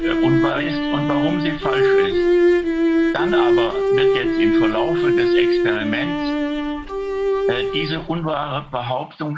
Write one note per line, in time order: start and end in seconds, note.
0.00 0.53 E4
0.55 1.60 D4
1.61 2.11 G4
2.11 2.63 F4
2.63 3.16 E4
3.17 3.69 F4
3.70 4.23 G4
4.23 4.74 E4
4.74 5.79 F4
5.79 6.85 D4
6.88 7.93 G4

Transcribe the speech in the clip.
äh, unwahr ist und warum sie falsch ist. Dann aber wird jetzt im Verlaufe des Experiments äh, diese unwahre Behauptung